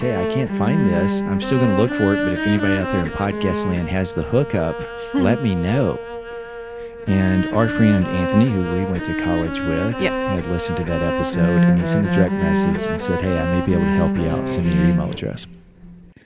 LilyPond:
\new Staff \with { instrumentName = "cello" } { \time 4/4 \tempo 4 = 127 a4 g2 c'4 | d'4 dis'8 d'8 c'8 ais8 gis4 | ais1~ | ais2. dis'4 |
d'4 c'4 ais4 dis'4 | cis'4 c'4 ais4 c'4 | f4 e8 f8 g4 a8 b8 | c'4 g4 c4 f4 | }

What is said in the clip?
Hey, I can't find this. I'm still going to look for it. But if anybody out there in podcast land has the hookup, Hmm. let me know. And our friend Anthony, who we went to college with, Yep. had listened to that episode and he sent a direct message and said, Hey, I may be able to help you out. Send me your email address.